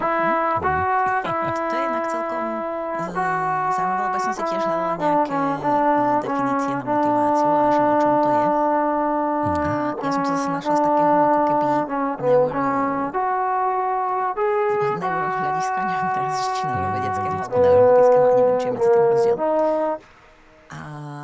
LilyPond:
\new Staff \with { instrumentName = "trombone" } { \time 4/4 \tempo 4 = 96 e'4 fis'4 e'2~ | e'4 fis'2 e'4 | d'8 cis'8 d'4 cis'4 d'4~ | d'1 |
cis'4 d'2 cis'8 b8 | cis'4 fis'2 gis'4 | fis'1 | b2 ais4 dis'4 | }